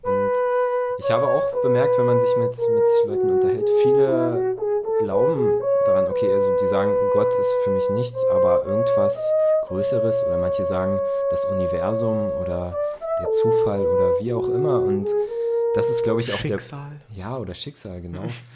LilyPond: \new Staff \with { instrumentName = "horn" } { \time 4/4 \tempo 4 = 118 b'2 cis''4 b'4~ | b'4 ais'4 fis'4 gis'4 | e'8 fis'8 gis'8 a'8 b'8 gis'8 cis''4 | b'1 |
c''4 cis''4 dis''4 cis''4~ | cis''1~ | cis''4 d''8 e''8 a'4 b'4 | fis'4. gis'8 ais'2 | }